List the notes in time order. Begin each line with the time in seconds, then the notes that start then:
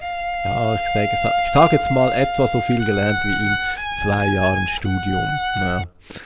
0.00 F5
2.79 F#5
3.76 G#5
4.84 F#5